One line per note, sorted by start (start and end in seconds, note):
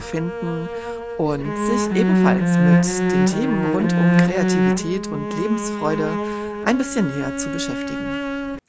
0.00 1.38 A#3
1.44 1.90 G#3
1.90 2.38 F#3
2.40 2.85 F3
2.85 3.31 F#3
3.31 3.79 D#3
3.82 4.29 F3
4.29 4.77 F#3
4.77 6.67 G#3
6.68 8.58 C#4